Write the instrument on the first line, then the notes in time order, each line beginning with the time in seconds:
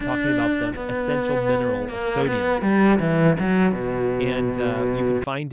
cello
0.00 D4
0.75 B3
1.88 A#3
2.26 B3
2.61 G3
2.99 E3
3.39 F#3
3.71 B2